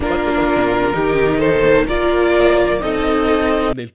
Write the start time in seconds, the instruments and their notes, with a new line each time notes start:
0.00 cello A#3, viola D4, violin F4 A#4
0.93 cello D#3, viola D#4, violin G4
1.38 violin A4 C5
1.86 cello A#3, viola F4, violin A#4 D5
2.79 cello C4, viola D#4, violin A4 D#5